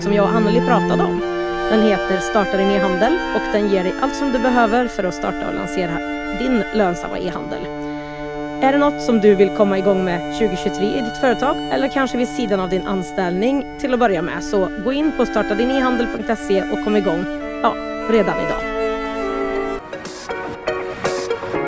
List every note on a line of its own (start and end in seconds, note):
0.00 1.18 F3
0.00 2.40 F4
0.00 1.18 A4
0.00 1.20 A5
1.18 2.38 A#3
1.18 2.38 D5
1.18 3.58 G5
2.38 3.58 C4
2.38 4.80 E4
2.38 2.99 C5
2.99 3.59 A#4
3.58 4.78 C#4
3.58 18.00 A4
3.58 4.78 A5
4.79 7.19 D4
4.79 15.00 D4
4.79 7.20 F5
7.20 13.80 D3
7.20 14.98 F#5
13.80 15.00 D4
14.98 16.20 C#4
14.98 16.18 E4
14.98 16.18 G5
16.18 18.58 D4
16.18 17.40 D4
16.18 17.40 F#5
17.40 19.79 A3
17.40 19.79 E5
18.00 18.60 B4
18.59 19.79 C#4
18.59 19.20 A4
19.20 19.79 G4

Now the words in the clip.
som jag och Anneli pratade om. Den heter Starta din e-handel och den ger dig allt som du behöver för att starta och lansera din lönsamma e-handel. Är det något som du vill komma igång med 2023 i ditt företag eller kanske vid sidan av din anställning till att börja med så gå in på startadinehandel.se och kom igång ja, redan idag.